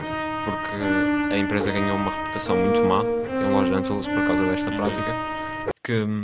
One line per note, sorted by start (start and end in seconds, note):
0.00 0.79 D#4
0.79 1.60 D4
1.66 2.45 D#4
2.45 3.26 A#3
3.26 4.04 C4
4.04 4.85 D4
4.86 5.68 D#4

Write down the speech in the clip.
porque a empresa ganhou uma reputação muito má em Los Angeles por causa desta uhum. prática que,